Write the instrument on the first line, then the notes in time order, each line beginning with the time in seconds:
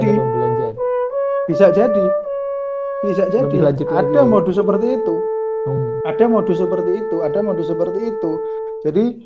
horn
0.00 A4
0.76 B4
1.10 C#5
1.50 D5
2.24 C#5
3.76 B4
4.53 A4